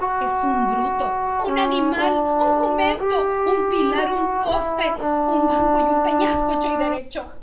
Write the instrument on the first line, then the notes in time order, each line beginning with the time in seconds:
trombone
0.00 F#4
1.46 C#4
1.98 D4
2.99 G4
3.97 F#4
4.48 E4
5.00 D4